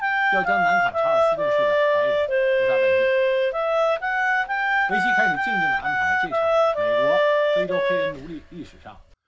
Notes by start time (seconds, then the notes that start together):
0.00 G5
0.45 F5
0.92 E5
1.37 D5
2.28 C5
3.52 E5
4.00 F#5
4.47 G5
4.90 F#5
5.35 G5
5.82 F#5
6.30 E5
6.74 D5
7.68 C#5